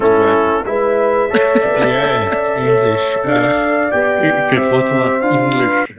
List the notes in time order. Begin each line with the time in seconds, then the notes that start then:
0.00 A3 C#4 E4 A4
0.65 G#3 E4 B4 E5
1.29 A3 A4 C#5
1.61 B3 D5
1.94 C#4 E5
2.28 D5
2.62 A3 C#5
3.24 D4 D5 F5
3.91 B3 G4 G5
4.55 C4 C5 E5
5.21 D4 F4 F5
5.56 B4